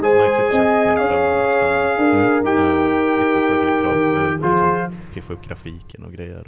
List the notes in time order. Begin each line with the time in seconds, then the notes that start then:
0.00 G#3 G#4 C5 G#5
0.50 C4 D#5
0.96 C#4 C#5 F5
1.97 D4 A#4
2.43 D#4 G4 G5
3.91 D#3
4.38 F3 F4 G#4 C5